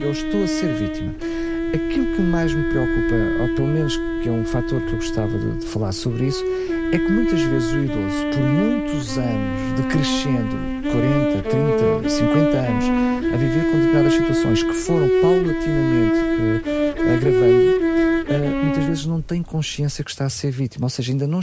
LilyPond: \new Staff \with { instrumentName = "viola" } { \time 4/4 \tempo 4 = 101 dis'2 e'2~ | e'1~ | e'2~ e'16 fis'4 e'8.~ | e'4~ e'16 d'2 c'8.~ |
c'2~ c'16 d'4 a8.~ | a16 d'4 b4 e'4.~ e'16~ | e'4 fis'4 e'2 | d'8 e'8 fis'4 e'8. d'16 cis'4 | }